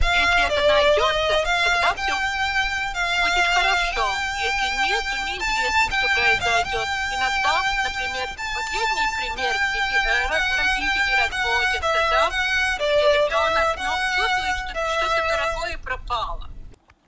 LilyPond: \new Staff \with { instrumentName = "violin" } { \time 4/4 \tempo 4 = 122 f''4 d''4 dis''4 f''4 | g''2 f''2 | g''2. a''4 | g''4 f''8 g''2~ g''8~ |
g''4 a''2 g''4~ | g''4 fis''4 g''4 fis''4 | e''4 fis''4 d''4 e''4 | fis''2 e''2 | }